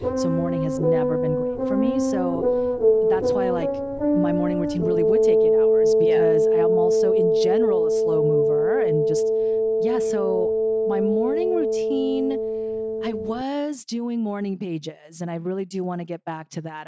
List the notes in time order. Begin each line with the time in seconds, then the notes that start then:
0.02 C4
0.81 B3
1.58 C4
2.41 B3
2.79 A3
3.21 B3
3.59 C#4
3.99 D4
4.80 A3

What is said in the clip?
so morning has never been great for me. So that's why, like, my morning routine really would take eight hours Yeah. because I am also, in general, a slow mover. And just, yeah. So my morning routine, I was doing morning pages, and I really do want to get back to that.